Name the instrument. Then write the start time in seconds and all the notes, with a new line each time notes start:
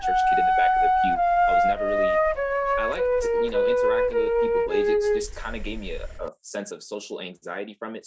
flute
0.00 F#5
1.16 F5
1.75 D#5
2.35 C#5
2.96 B4
3.21 A#4
3.52 B4
4.11 A#4
4.68 G#4